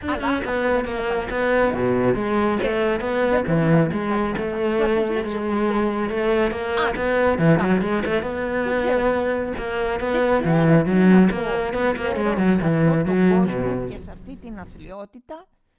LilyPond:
\new Staff \with { instrumentName = "cello" } { \time 4/4 \tempo 4 = 138 d'8 cis'8 b4 ais4 b4 | b,4 gis4 a4 b4 | e4 gis4 a2 | gis2 a4 ais4 |
b4 e8 fis8 gis8 a8 b4~ | b2 ais4 b4 | e4 fis4 ais4 b8 ais8 | gis8 fis8 e4 fis4 b,4 | }